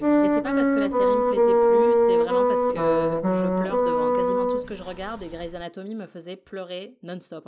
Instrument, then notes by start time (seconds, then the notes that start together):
bassoon
0.00 D4
0.43 C#4
0.91 B3
1.34 A#3
2.27 B3
2.75 E3
3.22 F#3
3.69 B3